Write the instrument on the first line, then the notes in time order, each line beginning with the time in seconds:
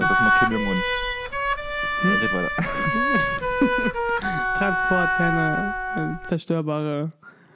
oboe
0.00 F#4
0.50 B4
1.31 C#5
1.56 D5
2.64 C#5
3.40 B4
3.94 A#4
4.22 F#4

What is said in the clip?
Sag das mal Kim Jong-un. Hm? Red weiter. Transport, keine äh, zerstörbare